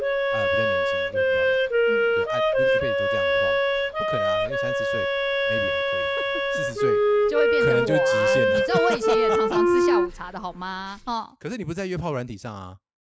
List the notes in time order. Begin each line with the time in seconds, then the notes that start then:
0.00 C#5
1.13 C5
1.69 A#4
2.26 D#5
2.53 C5
2.79 C#5
3.92 D#5
4.49 C#5
6.75 G#4
7.31 A#4
7.87 C5
8.68 A#4
8.99 A4
9.51 F4